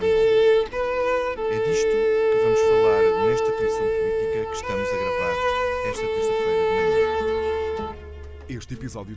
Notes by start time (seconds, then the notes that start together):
0.00 A4
0.71 B4
1.35 A4
4.62 B4
5.95 A4